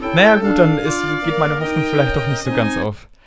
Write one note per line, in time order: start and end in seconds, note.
0.00 0.42 C#4
0.00 0.39 E4
0.00 0.82 A4
0.00 0.43 G5
0.39 0.80 D4
0.39 1.22 D4
0.39 1.62 F5
0.83 1.22 F4
0.83 1.60 D5
1.22 1.63 A#3
1.22 2.44 A#4
1.60 2.03 D#4
1.60 2.83 D#5
1.60 2.44 G5
2.03 2.44 C#4
2.45 2.85 C4
2.45 2.86 D#4
2.45 2.86 G#5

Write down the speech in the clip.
Naja, gut, dann ist, geht meine Hoffnung vielleicht doch nicht so ganz auf.